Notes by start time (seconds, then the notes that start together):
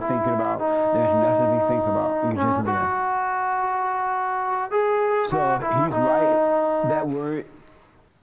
0.00 E4
0.58 D#4
2.35 C#4
2.66 F#4
4.71 G#4
5.31 F#4
5.61 E4
5.91 D#4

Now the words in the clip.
thinking about. There's nothing to be thinking about. You just live. So he's right. That word